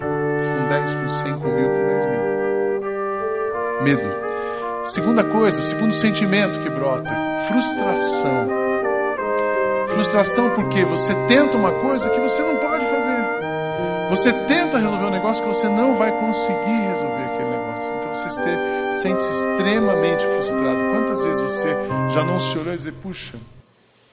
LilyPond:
<<
  \new Staff \with { instrumentName = "trumpet" } { \time 4/4 \tempo 4 = 85 a'2 g'2 | d''2. dis''4~ | dis''2 g''4. f''8 | dis''8 d''8 c''4 d''4 c''4~ |
c''4 f''2 g''4~ | g''4 f''2.~ | f''2 g''4 dis''4 | d''4 dis''4 d''4 c''4 | }
  \new Staff \with { instrumentName = "horn" } { \time 4/4 fis'2 d'2 | ais'1~ | ais'2. g'4~ | g'4 c''4. b'8 g'4~ |
g'4 c''4 ais'2~ | ais'1~ | ais'2 g'2~ | g'1 | }
  \new Staff \with { instrumentName = "trombone" } { \time 4/4 d'2 ais2 | g'4 f'8 g'8 gis'8 f'8 g'4~ | g'2 dis'4 d'4 | c'8 d'8 dis'4 gis'8 g'16 f'16 dis'4~ |
dis'2 d'4 dis'4~ | dis'4 d'2.~ | d'2. c'4 | b4 c'4. b8 dis'4 | }
  \new Staff \with { instrumentName = "tuba" } { \time 4/4 d2 g2~ | g8 a8 ais2 dis4~ | dis2 dis'4 b4 | c'8 ais8 gis8 g8 f8 g8 c4 |
c'8 ais8 a4 ais4 dis8 f8 | g8 dis8 ais2.~ | ais2 b4 c'4 | g4 c'4 g4 c4 | }
>>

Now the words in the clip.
Com 10, com 100, com mil, com 10 mil. Medo. Segunda coisa, o segundo sentimento que brota, frustração. Frustração porque você tenta uma coisa que você não pode fazer. Você tenta resolver um negócio que você não vai conseguir resolver aquele negócio. Então você se, sente-se extremamente frustrado. Quantas vezes você já não se olhou e dizer, puxa,